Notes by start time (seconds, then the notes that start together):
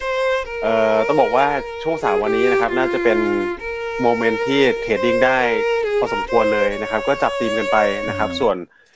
0.00 C5
0.45 A#4
2.01 G#4
2.24 G4
2.68 F4
3.59 A#4
4.95 C5
5.39 A#4
5.83 G#4
6.04 A#4
6.27 C5
6.70 C#5